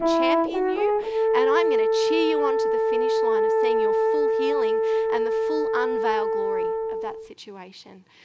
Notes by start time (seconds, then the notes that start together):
0.00 E4
0.52 F#4
0.76 G#4
1.03 A4